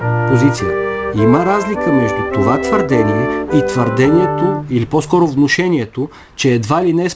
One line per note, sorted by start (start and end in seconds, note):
0.00 0.58 A#2
0.00 0.58 D4
0.00 0.58 F4
0.00 0.57 A#4
0.57 1.16 G3
0.57 1.16 G4
0.57 1.18 A#4
0.57 1.14 D5
1.16 1.74 A3
1.16 1.72 E4
1.16 1.75 A4
1.16 1.75 C5
1.72 2.30 B3
1.72 2.29 D4
1.72 2.91 G4
1.72 2.31 D5
2.29 2.58 C4
2.29 2.87 C4
2.29 2.88 E5
2.60 2.89 B3
2.89 3.47 A3
2.89 3.46 D4
2.89 3.48 F#4
2.89 3.47 D5
3.46 4.04 G3
3.46 3.73 B3
3.46 4.63 G4
3.46 4.01 B4
3.73 4.02 C4
4.01 4.63 D3
4.01 4.64 D4
4.01 4.59 A4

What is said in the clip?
позиция. Има разлика между това твърдение и твърдението, или по-скоро внушението, че едва ли не с